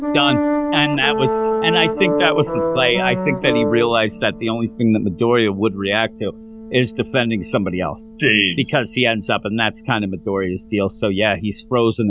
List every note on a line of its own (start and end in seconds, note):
0.00 0.97 D4
1.01 1.94 A3
1.94 2.42 D3
2.45 2.93 E3
2.93 3.40 F#3
3.40 3.86 D3
3.86 11.85 A3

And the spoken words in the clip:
done. And that was, and I think that was the play. I think that he realized that the only thing that Midoriya would react to is defending somebody else shade. because he ends up, and that's kind of Midoriya's deal. So yeah, he's frozen